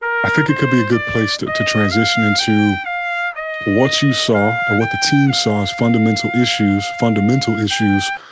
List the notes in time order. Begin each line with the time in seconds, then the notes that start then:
0.01 A#4
0.48 C5
0.91 D5
1.46 D#5
1.90 F5
2.38 G5
2.85 F5
3.35 D#5
4.33 F5
4.80 G5
5.27 F5
7.69 G5